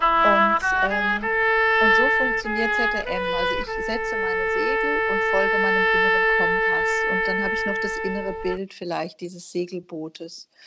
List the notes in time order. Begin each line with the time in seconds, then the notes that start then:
0.00 E4
0.61 F#4
0.89 G#4
1.21 A4
2.44 G#4
3.05 B4
3.67 A4